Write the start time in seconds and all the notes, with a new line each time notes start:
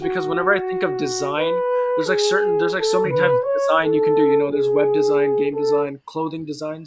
0.00 F#4
1.37 B4
2.05 G#4
2.78 A4
3.09 B4
3.43 C#5
3.81 A4
4.48 G#4
5.53 A4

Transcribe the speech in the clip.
Because whenever I think of design, there's like certain there's like so many types of design you can do. You know, there's web design, game design, clothing design.